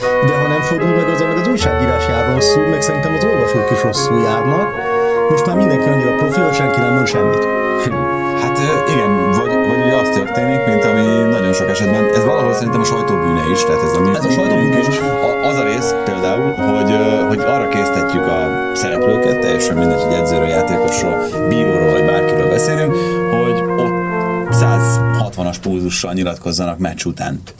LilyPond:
<<
  \new Staff \with { instrumentName = "trumpet" } { \time 4/4 \tempo 4 = 76 dis''4 e''4 fis''4 dis''4~ | dis''4 cis''2 dis''4 | f''4 dis''4 cis''2 | dis''4 f''4 dis''2 |
cis''2 dis''4 f''4 | fis''2 f''4 fis''4 | dis''4 f''2 dis''4~ | dis''4 cis''4 c''4 ais'4 | }
  \new Staff \with { instrumentName = "horn" } { \time 4/4 b'4 c''4 cis''2 | c''4 gis'4 ais'4 gis'4~ | gis'4. fis'8 f'4 gis'4~ | gis'4 cis''2 c''4 |
gis'4 ais'4 gis'2 | ais'4 gis'2 fis'4~ | fis'4 b'4 ais'8 gis'8 fis'4~ | fis'4 f'2. | }
  \new Staff \with { instrumentName = "trombone" } { \time 4/4 fis'4 gis'4 a'4 gis'4~ | gis'8 fis'8 f'4 fis'8 f'8 dis'4 | cis'4 c'4 cis'4 f'4 | dis'4 ais'2 gis'8 fis'8 |
f'2 dis'4 cis'4~ | cis'4 dis'4 cis'2 | b8 ais8 dis'4 d'4 ais4~ | ais2~ ais8 a8 cis'4 | }
  \new Staff \with { instrumentName = "tuba" } { \time 4/4 b4 gis4 dis,4 gis4~ | gis4 cis4 ais4 c'4 | cis'4 gis4 cis4 cis'4 | c'4 ais8 gis8 fis4 gis4 |
cis4 ais4 c'4 cis'4 | ais4 c'4 cis'4 ais4 | b4 gis4 ais4 dis4~ | dis4 f2 ais,4 | }
>>